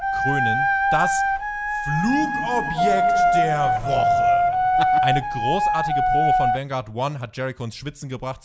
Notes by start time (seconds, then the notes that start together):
0.00 G5
1.38 G#5
2.76 F5
3.43 F#5
3.83 F5
4.50 F#5
5.20 G#5
5.87 F#5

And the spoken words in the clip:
krönen das Flugobjekt der Woche. Eine großartige Promo von Vanguard One hat Jericho ins Schwitzen gebracht.